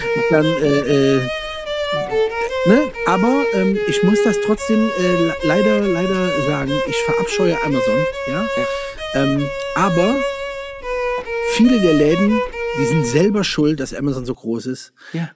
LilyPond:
\new Staff \with { instrumentName = "violin" } { \time 4/4 \tempo 4 = 144 ais'4 c''8 d''8 dis''2 | d''4 a'8 ais'8 c''4 ais'4~ | ais'4 gis'2 cis''4~ | cis''4 c''4 cis''2 |
c''8 ais'4 gis'8 ais'8 c''4 cis''8~ | cis''4. dis''4 cis''4.~ | cis''2 b'4 ais'4 | dis''4 cis''8 b'8 ais'2 | }